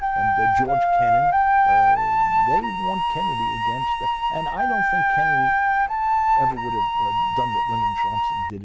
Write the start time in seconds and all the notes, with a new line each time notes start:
0.00 G5
0.66 F5
1.31 G5
1.95 A5
2.61 A#5
4.57 G5
5.87 A5
6.55 A#5